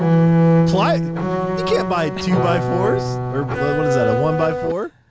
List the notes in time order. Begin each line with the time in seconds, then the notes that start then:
0.00 E3
1.20 F#3
2.34 B2
3.53 B3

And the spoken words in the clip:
ply, you can't buy two by fours or what is that? A one by four?